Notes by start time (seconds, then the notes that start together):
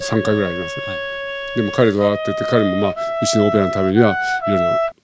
0.00 C#5
1.97 D#5
2.95 E5
3.93 F#5
4.40 E5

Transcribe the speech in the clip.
三回ぐらいあります。はいでも彼と会ってて彼もまあうちのオペラのためにはいろいろ